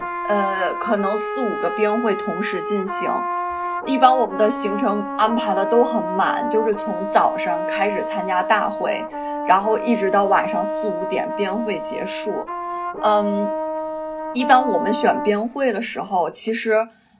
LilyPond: \new Staff \with { instrumentName = "trombone" } { \time 4/4 \tempo 4 = 125 f'2 gis'2~ | gis'2 f'2 | dis'4 cis'2 dis'4~ | dis'4 d'4 dis'2~ |
dis'2. d'4 | dis'1~ | dis'2 f'4 dis'4~ | dis'2 d'2 | }